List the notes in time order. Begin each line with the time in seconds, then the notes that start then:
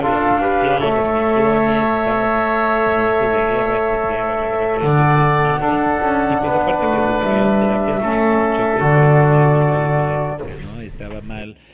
0.00 D4 F4 A4 F5
0.40 G4 B4
0.80 A3 A4 C#5 E5
4.81 D3 D5 F#5
5.59 D4 A4
6.01 C#4
6.43 B3 B4
6.81 A3
7.22 G3 E5
8.00 A3 C#4 A4
8.79 D3 F#4 D5